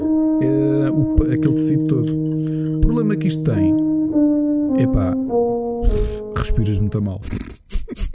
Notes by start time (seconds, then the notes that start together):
0.00 D#4
1.15 D#3
3.51 D#4
4.12 D4
4.68 C4
5.28 A#3
5.87 G#3